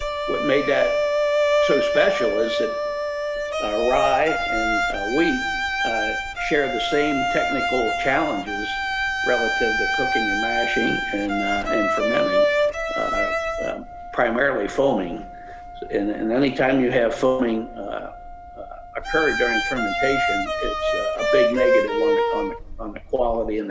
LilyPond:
\new Staff \with { instrumentName = "violin" } { \time 4/4 \tempo 4 = 85 d''1~ | d''4 dis''4 f''4 g''4~ | g''4 f''2. | g''1 |
f''8 e''8 d''4 e''4. f''8~ | f''1~ | f''2. g''4 | f''4 dis''4 d''8 c''8 ais'4 | }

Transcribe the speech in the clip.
what made that so special is that uh, rye and uh, wheat uh, share the same technical challenges relative to cooking and mashing and uh, and fermenting, uh, uh, primarily foaming. And, and anytime you have foaming occur during fermentation, it's a big negative on the, on the on the quality and